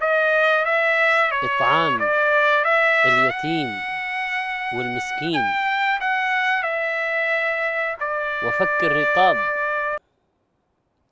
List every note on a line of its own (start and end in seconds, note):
0.00 0.65 D#5
0.65 1.31 E5
1.31 1.98 C#5
1.99 2.64 D5
2.64 3.29 E5
3.29 5.29 F#5
5.33 5.99 G5
6.00 6.63 F#5
6.63 7.96 E5
8.00 9.98 D5